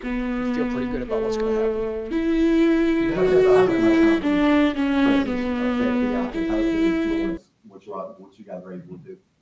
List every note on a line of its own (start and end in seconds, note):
0.02 1.08 B3
1.08 2.11 A3
2.11 3.16 E4
3.16 3.67 F#4
3.67 4.20 E4
4.22 4.75 D4
4.75 5.26 C#4
5.26 6.31 B3
6.34 7.37 E4